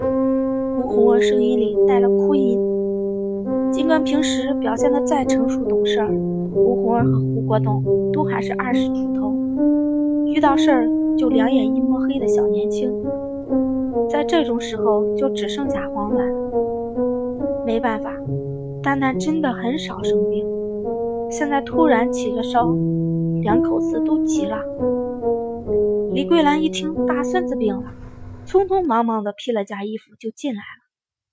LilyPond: \new Staff \with { instrumentName = "tuba" } { \time 4/4 \tempo 4 = 69 c'4 gis4 g2 | c'4. b8 c'8 gis8 f8 g8 | c4 g4 c'4 d'4 | dis'4 c'4 gis4 cis'8 c'8 |
ais4 gis4 cis'8 b8 ais8 b8 | cis'4 cis4 fis4 gis4 | ais4 b4 e4 e'8 dis'8 | cis'8 b8 ais8 gis8 fis4 b4 | }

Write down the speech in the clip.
胡红儿声音里带了哭音。尽管平时表现的再成熟懂事儿，胡红儿和胡国栋都还是二十出头，遇到事儿就两眼一抹黑的小年轻，在这种时候就只剩下慌乱了。没办法，丹丹真的很少生病，现在突然起了烧。两口子都急了。李桂兰一听大孙子病了，匆匆忙忙的披了件衣服就进来了。